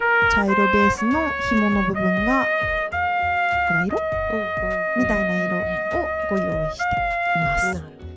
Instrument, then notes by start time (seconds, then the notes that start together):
trumpet
0.00 A#4
0.48 C5
0.97 C#5
1.94 D#5
2.91 F5
3.89 D#5
6.78 F5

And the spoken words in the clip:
茶色ベースの紐の部分が肌色？うんうんみたいな色うんをご用意しています。